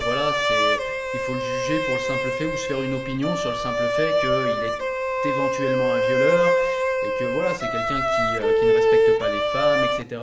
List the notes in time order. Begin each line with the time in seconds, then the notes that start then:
0.00 D5
0.78 C5
3.22 D5
4.79 C5
7.60 E5
8.41 A4
9.20 D5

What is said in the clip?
voilà, c'est il faut le juger pour le simple fait ou se faire une opinion sur le simple fait qu'il est éventuellement un violeur et que voilà, c'est quelqu'un qui, euh, qui, ne respecte pas les femmes, etc.,